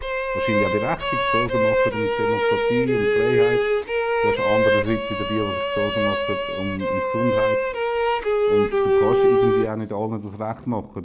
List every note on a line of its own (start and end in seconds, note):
0.01 0.98 C5
0.99 1.47 C#5
1.49 1.90 C5
1.90 2.86 A#4
2.86 3.83 G#4
3.87 4.35 A#4
4.35 4.84 C5
4.85 6.78 C#5
6.79 7.73 C5
7.73 8.22 A#4
8.23 8.71 G#4
8.71 9.66 G4